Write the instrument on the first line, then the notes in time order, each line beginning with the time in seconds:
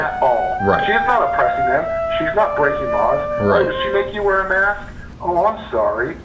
flute
0.00 F#5
0.57 G5
1.19 F5
1.76 E5
2.36 D5
3.53 C5